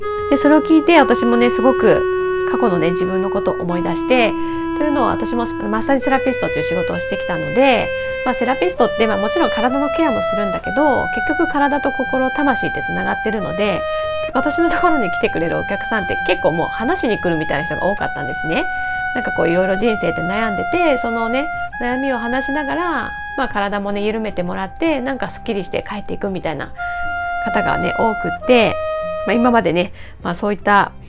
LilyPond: \new Staff \with { instrumentName = "clarinet" } { \time 4/4 \tempo 4 = 65 gis'4 fis'2. | e'2~ e'8 b'4 c''8~ | c''4. d''4 e''4 fis''8~ | fis''8 g''2 dis''4 f''8~ |
f''8 g''2 gis''4 fis''8~ | fis''4. f''2 gis''8~ | gis''4. g''2~ g''8~ | g''4 f''4.~ f''16 dis''4~ dis''16 | }